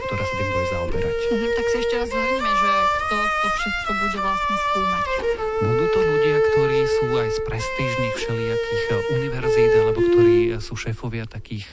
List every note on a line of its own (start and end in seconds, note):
0.00 0.89 C5
0.92 2.11 A#4
2.11 2.40 C5
2.40 2.99 D5
2.99 3.58 D#5
3.58 3.85 F5
3.85 4.15 E5
4.16 5.05 D5
5.05 5.20 C5
5.22 5.37 A#4
5.37 7.58 A4
7.58 8.18 C5
8.20 9.39 A#4
9.42 9.96 A4
9.96 10.56 F4